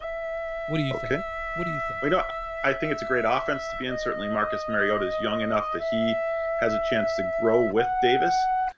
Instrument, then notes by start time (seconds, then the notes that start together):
flute
0.00 E5
3.87 D#5
5.78 E5
7.73 F#5